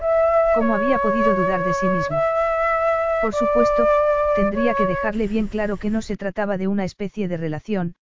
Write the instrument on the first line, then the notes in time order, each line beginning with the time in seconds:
flute
0.00 E5
0.60 C#5
2.09 E5
3.32 D5
4.53 C#5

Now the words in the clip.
¿Cómo había podido dudar de sí mismo? Por supuesto, tendría que dejarle bien claro que no se trataba de una especie de relación,